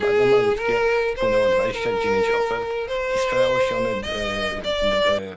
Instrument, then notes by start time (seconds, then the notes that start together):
violin
0.00 G#4
0.57 A#4
1.16 C5
1.73 A#4
2.87 C5
4.02 D#5
4.63 D5